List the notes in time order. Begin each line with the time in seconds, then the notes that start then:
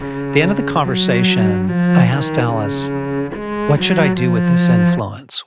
0.00 C#3
0.84 F#3
1.68 F3
2.10 D#3
2.47 C#3
3.34 G#3
3.79 F#3
4.16 F3